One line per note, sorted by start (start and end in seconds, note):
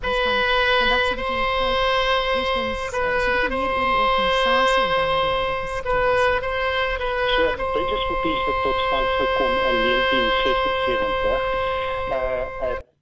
0.02 1.17 B4
1.17 2.91 C5
2.92 3.50 B4
3.50 5.83 C5
5.84 6.41 B4
6.41 6.99 C5
6.99 7.57 B4
7.57 12.81 C5